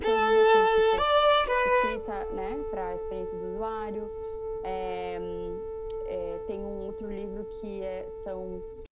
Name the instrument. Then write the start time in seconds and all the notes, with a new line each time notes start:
violin
0.03 A4
0.97 D5
1.47 B4
1.95 A4